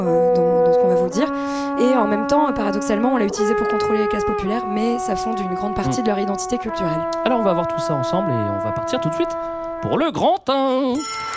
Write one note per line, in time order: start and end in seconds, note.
0.00 1.10 B3
1.10 3.32 C#4
3.36 4.44 G#4
4.44 6.66 F#4
6.66 9.99 E4